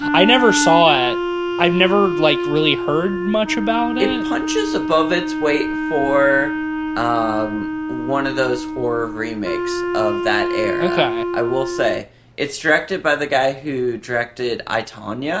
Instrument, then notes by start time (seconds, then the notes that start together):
clarinet
0.00 D4
0.84 F4
3.42 D#4
9.42 F4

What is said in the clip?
i never saw it i've never like really heard much about it, It punches above its weight for um, one of those horror remakes of that era. Okay. I will say it's directed by the guy who directed I